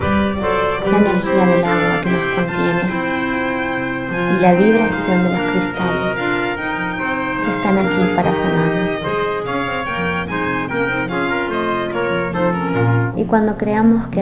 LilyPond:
<<
  \new Staff \with { instrumentName = "violin" } { \time 4/4 \tempo 4 = 146 d''2. c''4 | f''4 g''4 a''4 g''4~ | g''2 gis''4 g''4 | f''2 dis''4 f''4 |
g''2 f''2 | dis''2. f''4 | g''4 gis''4 g''4 f''4 | dis''4 cis''4 c''8 ais'4. | }
  \new Staff \with { instrumentName = "trumpet" } { \time 4/4 b'4 c''4 b'4 g'4 | d''4 c''2.~ | c''1~ | c''4 ais'2.~ |
ais'4 c''2 ais'8 gis'8 | g'2 c''4 cis''4~ | cis''4 c''4 ais'4 gis'8 ais'8 | c''4 ais'4 a'4 f'4 | }
  \new Staff \with { instrumentName = "clarinet" } { \time 4/4 g'4 a'4 g'8 f'8 e'4 | a'4 g'4 f'4 e'4~ | e'2 f'4 dis'4~ | dis'4 d'4 fis'4 f'4 |
dis'2. d'4 | dis'2 gis'2 | ais'4 dis'4 cis'8 dis'8 f'4~ | f'2 dis'8 cis'4. | }
  \new Staff \with { instrumentName = "double bass" } { \time 4/4 g4 fis4 g4 c'4 | d'4 e'4 f'4 c'4~ | c'2 f4 c'8 ais8 | gis4 ais4 dis'4 d'4 |
dis'4 c'4 gis4 ais4 | dis2 gis4 cis'8 c'8 | ais4 gis4 ais8 c'8 cis'4 | a4 ais4 f4 ais,4 | }
>>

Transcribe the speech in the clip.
la energía del agua que nos contiene y la vibración de los cristales que están aquí para sanarnos. Y cuando creamos que